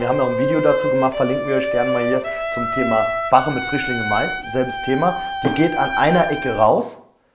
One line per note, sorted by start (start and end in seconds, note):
0.00 1.11 C5
1.12 2.23 D5
2.23 3.32 E5
3.32 4.42 F#5
4.42 6.65 G5